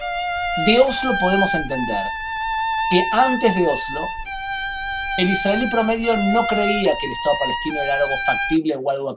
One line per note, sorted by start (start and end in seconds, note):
0.00 0.86 F5
0.86 1.69 G5
1.69 4.25 A5
4.25 5.96 G5
6.03 6.84 F5
6.84 7.69 A#5
7.69 8.55 G5